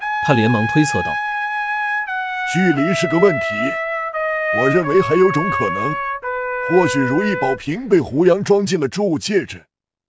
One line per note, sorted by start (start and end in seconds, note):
0.00 2.07 G#5
2.07 2.76 F#5
2.76 4.13 E5
4.13 4.82 D#5
4.83 6.21 C#5
6.23 7.61 B4